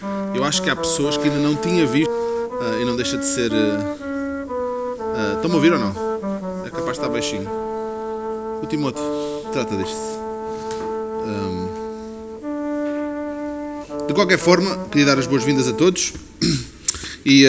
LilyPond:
\new Staff \with { instrumentName = "bassoon" } { \time 4/4 \tempo 4 = 121 g4 fis8 e8 d4 a4 | ais4 b4 cis'4 d'4 | cis'4 b4 a4 g4 | a8 g8 fis8 e8 d4 a4~ |
a2 d4 a4~ | a1~ | a4 d'2. | d4 e8 fis8 gis8 e8 a4 | }